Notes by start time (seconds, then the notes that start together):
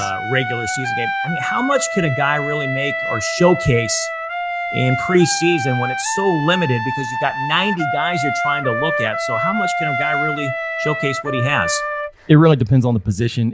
0.00 F#5
0.84 G5
1.27 F#5
1.71 E5
4.29 F5
5.19 G5
6.03 A5
7.79 F5
8.63 D5
9.11 E5
9.53 F5
10.36 E5
11.25 D5